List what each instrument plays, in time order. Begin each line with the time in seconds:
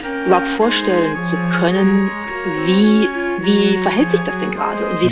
0.00 cello A#3, viola C#4, trumpet A#4, clarinet G5
0.59 cello G#3, viola D#4, trumpet C5, clarinet G#5
1.13 cello F3, viola G#4, trumpet C#5
1.72 cello F#3, clarinet A#5
1.99 cello G#3
2.29 cello A#3, viola F#4
2.55 cello C4
2.82 cello C#4, clarinet G#5
3.14 viola F4
3.37 cello F#3, viola F#4, clarinet A#5
3.96 cello F3, viola G#4, clarinet G#5
4.26 cello F#3
4.54 cello G#3, trumpet C5, clarinet D#5